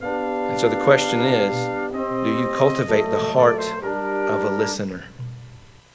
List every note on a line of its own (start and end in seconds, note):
0.00 1.90 B3
0.00 1.93 D4
0.00 2.87 G4
0.00 1.91 F5
1.91 2.86 C4
1.91 3.36 D#5
2.86 3.81 F#3
2.86 3.81 A3
2.86 3.81 A4
3.37 3.58 D5
3.58 3.82 C5
3.81 4.76 G3
3.81 4.80 D4
3.81 4.76 G4
3.81 4.77 A#4